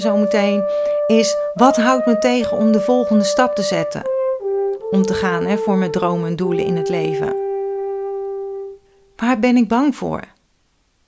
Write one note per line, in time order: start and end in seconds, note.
0.00 1.56 D5
1.56 2.36 D#5
2.39 3.99 D5
4.02 4.40 C5
4.40 4.80 G4
4.80 6.40 A4
6.40 8.80 G4